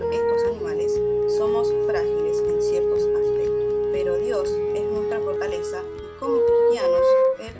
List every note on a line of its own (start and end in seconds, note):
0.00 0.57 A#4
0.57 6.23 G#4
6.23 6.78 A#4
6.78 7.35 C5